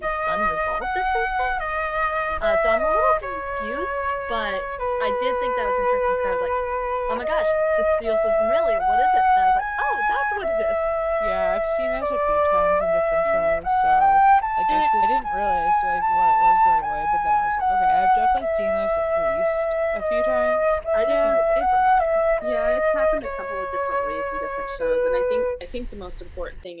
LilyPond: \new Staff \with { instrumentName = "flute" } { \time 4/4 \tempo 4 = 75 dis''4 fis''4 dis''4 e''8 dis''8 | cis''2 b'2~ | b'4 dis''4 e''4 fis''4 | gis''4 e''2 d''4 |
e''4 fis''8 g''8 a''4 gis''4 | a''4 gis''4 fis''4 e''4~ | e''4 dis''4 e''4 fis''8 e''8 | dis''4 cis''2 b'4 | }